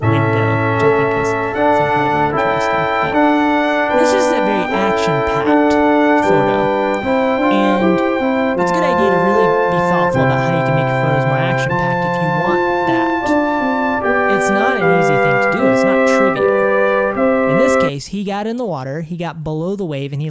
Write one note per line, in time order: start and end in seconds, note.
0.00 0.78 A2
0.00 1.56 C#4
0.00 3.89 A4
0.00 1.54 E5
0.78 1.55 A3
1.54 2.32 D4
1.54 2.31 D4
1.54 2.32 F#5
2.31 3.11 C#4
2.31 3.09 E4
2.31 3.13 G5
3.11 3.89 D4
3.11 4.69 D4
3.11 3.89 F#5
3.89 4.69 B3
3.89 4.67 B4
3.89 5.45 G5
4.69 5.43 C#4
4.69 5.45 E4
4.69 6.24 A4
5.43 6.21 D4
5.43 7.01 D4
5.43 6.22 F#5
6.22 7.02 G3
6.22 7.02 B4
6.22 8.56 G5
7.02 7.37 C4
7.02 7.41 E4
7.02 13.21 C5
7.37 7.75 D4
7.37 7.80 F4
7.80 8.19 E4
7.80 8.20 G4
8.19 8.54 C4
8.19 8.56 E4
8.54 8.93 F3
8.54 10.12 F4
8.54 10.13 A5
8.98 9.32 G3
9.32 9.71 A3
9.71 10.10 F3
10.13 11.68 C3
10.13 11.69 E4
10.13 11.69 G5
11.68 12.46 F3
11.68 14.00 F4
11.68 14.02 A5
12.47 12.83 F4
12.83 13.22 E4
13.21 13.60 D4
13.21 14.77 D5
13.60 13.99 C4
14.00 14.80 B3
14.00 17.89 G4
14.00 14.80 G5
14.80 15.58 G3
14.80 15.57 B4
14.80 15.58 F5
15.58 16.36 C4
15.58 16.35 C5
15.58 16.34 E5
16.34 17.14 G3
16.34 17.13 B4
16.34 17.12 D5
17.15 17.89 C4
17.15 17.89 C5
17.15 17.89 E5